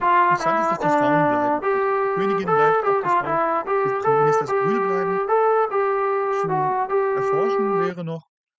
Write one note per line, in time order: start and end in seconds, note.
0.00 0.39 F4
0.39 0.80 E4
0.81 1.61 D4
1.61 2.43 G4
2.46 2.83 A4
2.83 3.03 G4
3.04 3.24 F4
3.25 3.65 E4
3.66 4.03 G4
4.03 4.44 A4
4.47 5.27 G4
5.27 5.68 A4
5.70 6.48 G4
6.48 6.89 F#4
6.89 7.90 G4